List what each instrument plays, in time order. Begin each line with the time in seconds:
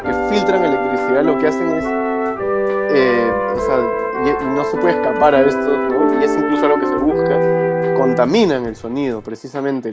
0.00 tuba B3, trombone D4, horn G4, trumpet F5
1.17 tuba C4, trombone E4, trumpet E5
1.79 trombone F#4, horn A4
2.35 tuba G3, trombone G4, horn B4, trumpet D5
2.98 trombone F4
3.56 tuba A3, trombone E4, trumpet C5
4.13 trombone F#4, horn A4
4.43 trombone E4
4.72 tuba B3, trombone D4, trumpet B4
5.33 tuba C4, trombone E4, horn G4
5.89 trombone A3, tuba D4, trumpet A4
6.54 trombone D4, horn F#4
6.79 trombone C4
7.08 tuba E3, trombone B3, horn G4, trumpet G4